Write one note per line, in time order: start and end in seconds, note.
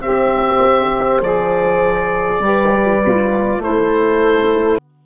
0.00 1.20 C4
0.00 1.23 G4
0.00 2.44 C5
0.00 1.21 E5
1.20 2.40 F3
1.20 2.42 G#4
1.20 3.62 D5
2.40 3.58 G3
2.40 3.02 G4
2.40 3.63 B4
3.02 3.62 F4
3.58 4.78 A3
3.58 4.79 E4
3.58 4.79 A4
3.58 4.79 C5